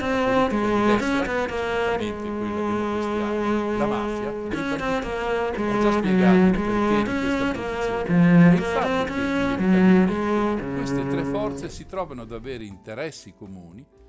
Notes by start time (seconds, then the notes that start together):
0.00 C4
0.50 G#3
0.99 C#4
1.26 B3
1.49 A#3
1.99 G#3
4.54 C#4
4.79 C4
5.02 A#3
5.56 G#3
6.03 F#3
6.56 G#3
7.06 C#4
7.55 A#3
8.08 F3
8.58 A#3
8.82 C4
9.08 C#4
9.58 F#3
10.08 G#3
10.60 C#3